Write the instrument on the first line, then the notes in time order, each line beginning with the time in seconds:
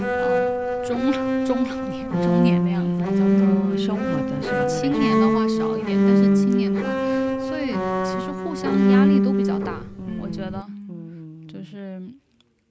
double bass
0.00 B3
0.94 C4
2.11 F3
3.04 G3
3.96 C4
4.45 B3
4.92 A3
5.85 G3
6.81 C4
7.72 F#3
8.68 G3